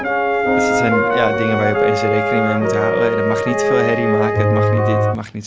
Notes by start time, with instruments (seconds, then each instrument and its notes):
0.00 tuba C#4, trombone C#4, horn G#4, trumpet F5
0.45 tuba C4, trombone D#4
0.88 tuba A#3, trombone F4, horn C#5
1.10 trumpet F#5
1.32 trombone F#4
1.73 tuba G#3, trombone G#4, trumpet F5
2.60 tuba F#3, trombone A#4, trumpet D#5
3.46 tuba G#3, trombone G#4
4.33 tuba G#2, horn C5
4.76 trombone F#4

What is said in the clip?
dus het zijn ja, dingen waar je opeens rekening mee moet houden. En het mag niet te veel herrie maken, het mag niet dit, het mag niet